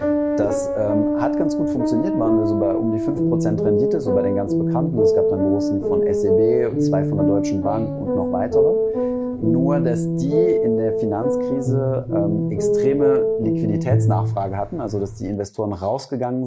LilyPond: \new Staff \with { instrumentName = "tuba" } { \time 4/4 \tempo 4 = 134 d'4 cis'4 d'2 | dis'4 e'2 e4 | gis4 b4 e4 a4 | d'4 gis4 a4 d4 |
d'4 cis'4 b4 a4 | b4 e2 a4~ | a4 b4 b,4 e4 | gis4 a4 e4 a,4 | }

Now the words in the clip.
Das ähm, hat ganz gut funktioniert, waren wir so bei um die 5% Rendite, so bei den ganz bekannten. Es gab dann großen von SEB, zwei von der Deutschen Bank und noch weitere. Nur, dass die in der Finanzkrise ähm, extreme Liquiditätsnachfrage hatten, also dass die Investoren rausgegangen